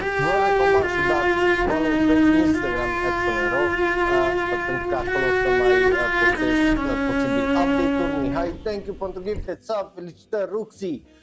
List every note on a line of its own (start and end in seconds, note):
0.00 0.82 G4
0.82 1.66 F4
1.70 2.54 D#4
2.54 5.07 F4
5.07 5.91 F#4
5.91 6.33 F4
6.35 6.76 D#4
6.76 8.45 C#4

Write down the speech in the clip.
vă recomand să dați follow pe Instagram at Shonero, uh, pentru că acolo o să mai uh, postez uh, posibil update-uri. Mihai, thank you pentru gifted sub, felicitări Ruxi